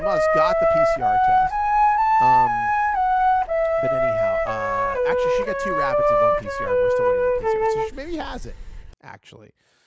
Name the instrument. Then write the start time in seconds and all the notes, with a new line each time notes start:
flute
0.00 D#5
0.48 E5
0.99 F#5
1.50 G#5
1.97 A5
2.46 G#5
2.94 F#5
3.47 E5
4.46 C#5
4.94 B4
5.45 C#5
5.90 D5
6.44 C#5
6.66 B4
7.42 A4